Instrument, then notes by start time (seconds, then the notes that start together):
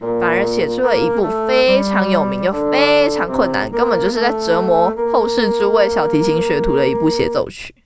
bassoon
0.00 A#2
0.83 A#3
1.21 A3
1.67 G3
2.50 D3
3.26 C3
3.71 A#3
4.14 A3
4.95 A#3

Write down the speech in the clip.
反而写出了一部非常有名又非常困难，根本就是在折磨后世诸位小提琴学徒的一部协奏曲。